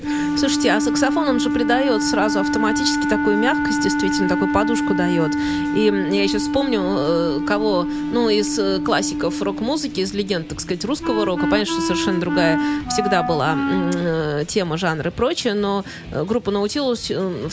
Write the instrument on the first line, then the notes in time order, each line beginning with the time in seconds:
clarinet
0.00 D4
11.00 E4
11.33 D4
11.64 E4
12.24 D4
12.83 B3
13.43 C#4